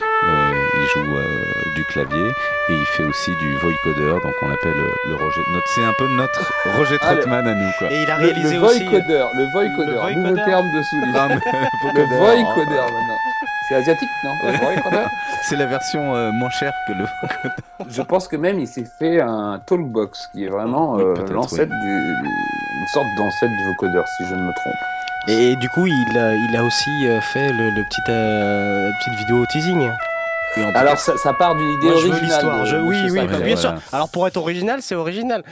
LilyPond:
\new Staff \with { instrumentName = "trumpet" } { \time 4/4 \tempo 4 = 58 a'8 b'8 cis''4 d''4 cis''4 | b'4 cis''4 d''4 e''4 | fis''2 gis''4 a''4~ | a''4 gis''2 fis''4~ |
fis''4 f''2.~ | f''4 fis''8 gis''4. fis''4~ | fis''4 gis''2 fis''4~ | fis''4 e''4 cis''4 fis''4 | }